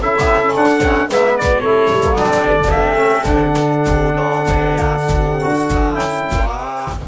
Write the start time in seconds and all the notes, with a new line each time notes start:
0.00 C#4 E4 A4 E5
0.55 D4 F#5
0.83 C#4
1.08 G#3 B3 B4 E5
1.36 D5
1.60 A3 E4 A4 C#5
1.90 G3
2.15 F#3 D4 D5
2.43 D3
2.70 A3 E5
2.96 C#4
3.24 D3 D4 F#5
5.41 D4 F#4
5.93 C#4 E4 G5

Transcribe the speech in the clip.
Pa' no quedarte a ti, boy. Ven, no me asustas, boy.